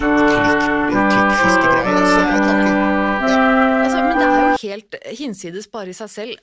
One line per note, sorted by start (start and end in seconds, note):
0.00 0.91 D3
0.00 1.38 D4
0.00 0.92 F#4
0.00 0.90 A4
0.90 1.37 G3
0.90 1.84 G4
0.90 1.35 B4
1.36 1.60 F#3
1.36 1.85 E4
1.36 1.81 C5
1.60 1.83 E3
1.81 2.29 F#3
1.81 3.18 D4
1.81 2.26 A4
1.81 2.27 D5
2.26 3.20 G3
2.26 4.55 G4
2.26 3.20 B4
3.18 4.09 C4
3.18 4.12 C4
3.18 3.89 E5
3.90 4.13 F5
4.13 4.56 B3
4.13 4.56 D4
4.13 4.56 G5